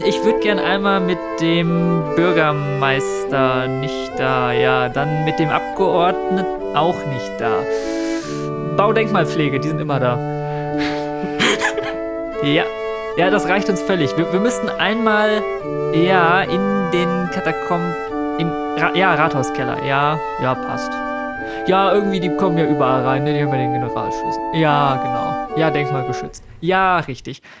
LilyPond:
<<
  \new Staff \with { instrumentName = "flute" } { \time 4/4 \tempo 4 = 73 a'8 b'8 c''4 d''2 | e''4 fis''4 g''4 fis''4 | e''2 d''2 | fis''2 e''2 |
fis''8 e''2~ e''8 d''4 | g''2 fis''4. g''8 | a''4 g''2 fis''4~ | fis''8 g''8 a''4 g''4 fis''4 | }
  \new Staff \with { instrumentName = "viola" } { \time 4/4 e'4 a'4 g'8 a'8 b'4 | c''2 b'4 fis'4 | b'4 a'8 e'8 fis'2 | a'2. cis''4 |
d''2 cis''4 a'4 | d''4 e''4 d''2 | e''4 d''4 a'2~ | a'2 d''4 cis''4 | }
  \new Staff \with { instrumentName = "horn" } { \time 4/4 c'8 d'8 e'4 d'4 g'4~ | g'4 a'4 d'2~ | d'4 cis'4 a2 | d'2 e'4 a'4~ |
a'4 b'4 a'8 g'8 fis'4 | b'4 a'2.~ | a'4 d'4 e'4 d'4~ | d'4 e'4 d'4 fis'4 | }
  \new Staff \with { instrumentName = "tuba" } { \time 4/4 a2 b4 g4 | c'4 b8 a8 b4 a4 | g4 a4 d2~ | d4 d'4 cis'4 a4 |
d'4 g4 a4 d4 | b4 cis'4 d'2 | cis'4 b4 cis'4 d'4~ | d'4 cis'4 b4 a4 | }
>>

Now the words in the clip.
ich würde gern einmal mit dem Bürgermeister nicht da, ja, dann mit dem Abgeordneten auch nicht da. Baudenkmalpflege, die sind immer da. ja, ja, das reicht uns völlig. Wir, wir müssten einmal, ja, in den Katakomben, im, Ra ja, Rathauskeller, ja, ja, passt. Ja, irgendwie, die kommen ja überall rein, ne? Die haben ja den Generalschlüssel. Ja, genau. Ja, denkmalgeschützt. Ja, richtig.